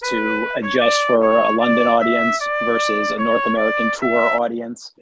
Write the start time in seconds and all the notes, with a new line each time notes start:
0.01 B4
0.62 C#5
0.79 D5
1.21 C#5
1.59 D5
2.00 E5
2.40 D5
3.18 C#5
3.56 D5
4.01 E5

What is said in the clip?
to adjust for a London audience versus a North American tour audience.